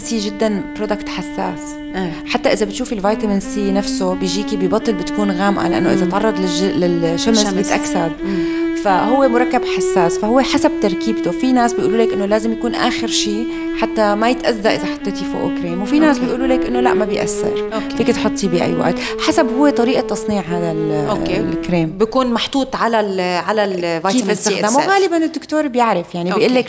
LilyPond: \new Staff \with { instrumentName = "viola" } { \time 4/4 \tempo 4 = 88 d'1~ | d'8 b8 c'4 cis'4 d'4 | e'4 d'4 cis'4 d'4 | e'4 d'8 e'8 fis'4 e'4~ |
e'4 fis'4 e'2~ | e'4. d'8 cis'4 b4 | e8 fis8 gis4 cis'4 b4 | a2 gis4 e4 | }